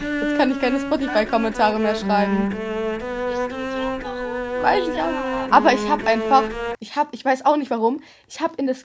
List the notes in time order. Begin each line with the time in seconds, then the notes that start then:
0.00 D4
0.49 C#4
1.01 D4
1.27 C#4
1.52 B3
1.76 A3
2.01 G3
2.52 A3
3.00 B3
3.50 C4
4.01 B3
5.00 C4
5.49 G#3
6.01 A3
6.50 A#3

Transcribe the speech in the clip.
Jetzt kann ich keine Spotify-Kommentare mehr schreiben. Bist du dumm? Warum? Weiß ich auch nicht. Aber ich habe einfach, ich habe, ich weiß auch nicht warum, ich habe in das